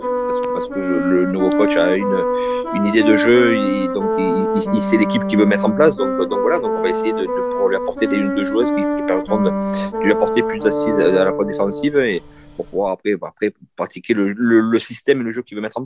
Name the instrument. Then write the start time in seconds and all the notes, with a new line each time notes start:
bassoon
0.00 B3
0.69 C#4
1.36 D4
1.98 B3
2.63 E4
2.98 D4
3.32 C4
3.98 A3
4.64 G3
5.96 C4
6.28 B3
6.61 A3
7.24 B3
7.95 C#4
8.58 D4
9.27 G3
9.91 A3
10.58 D3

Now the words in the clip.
parce, que, parce que le, nouveau coach a une, une idée de jeu, il, donc il, sait l'équipe qu'il veut mettre en place. Donc, donc voilà, donc on va essayer de, lui apporter des deux joueuses qui, permettront de, lui apporter plus d'assises à la fois défensive et pour pouvoir après, après pratiquer le, le système et le jeu qu'il veut mettre en